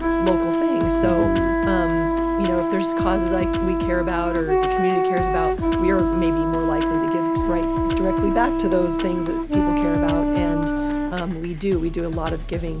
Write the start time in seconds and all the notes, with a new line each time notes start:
0.00 E4
4.44 F#4
5.56 E4
9.46 D4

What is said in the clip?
local things. So, mm-hmm. um, you know, if there's causes like we care about or the community cares about, we are maybe more likely to give right directly back to those things that people care about. And um, we do, we do a lot of giving.